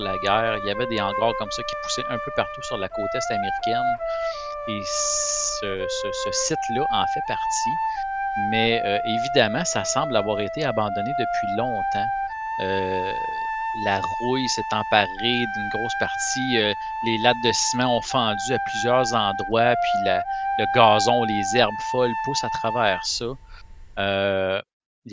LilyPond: \new Staff \with { instrumentName = "flute" } { \time 4/4 \tempo 4 = 83 d''4 c''4 d''2 | e''8 f''16 g''16 f''8 e''8 d''2 | c''4 g''4 a''4 g''4 | f''4 e''2 f''4 |
g''4 a''2.~ | a''4 g''2 a''4~ | a''4 g''2 f''4 | g''2 a''2 | }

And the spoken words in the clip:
la guerre. Il y avait des hangars comme ça qui poussaient un peu partout sur la côte est américaine. Et ce, site-là en fait partie. Mais évidemment, ça semble avoir été abandonné depuis longtemps. La rouille s'est emparée d'une grosse partie. les lattes de ciment ont fendu à plusieurs endroits, puis le gazon, les herbes folles poussent à travers ça. Il